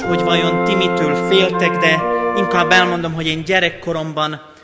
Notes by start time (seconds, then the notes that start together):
0.00 F3 C4 A4 F5
1.51 F4 C5
1.97 A#3 A#4 D5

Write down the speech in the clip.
hogy vajon ti mitől féltek, de inkább elmondom, hogy én gyerekkoromban